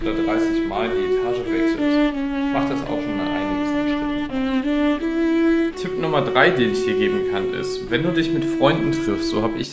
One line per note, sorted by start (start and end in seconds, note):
0.01 0.72 E4
0.72 1.44 F#4
1.45 1.77 E4
1.77 2.12 D4
2.12 2.83 C#4
2.86 4.29 D4
4.29 4.63 C4
4.63 4.98 D4
5.00 5.71 E4
5.73 7.87 F#4
7.88 9.64 E4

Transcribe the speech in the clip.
oder 30 Mal die Etage wechselst, macht das auch schon einiges an Schritten aus. Tipp Nummer drei, den ich dir geben kann, ist, wenn du dich mit Freunden triffst, so habe ich